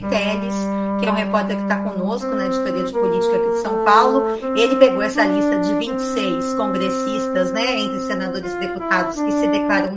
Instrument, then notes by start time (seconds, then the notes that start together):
bassoon
0.01 G3
2.19 C4
2.93 A#3
3.64 A3
4.41 C4
5.14 D4
5.85 C4
8.41 F4
8.78 E4
9.15 D4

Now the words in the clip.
Teles, que é um repórter que está conosco na editoria de política aqui de São Paulo. Ele pegou essa lista de 26 congressistas, né, entre senadores e deputados que se declaram